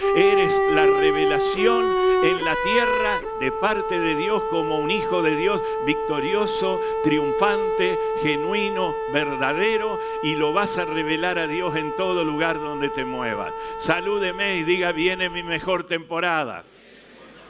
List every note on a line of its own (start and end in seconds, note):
0.00 1.57 G4
1.57 2.38 F#4
2.41 3.22 B4
3.23 15.79 A4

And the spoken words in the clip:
Eres la revelación en la tierra de parte de Dios como un hijo de Dios victorioso, triunfante, genuino, verdadero y lo vas a revelar a Dios en todo lugar donde te muevas. Salúdeme y diga, viene mi mejor temporada.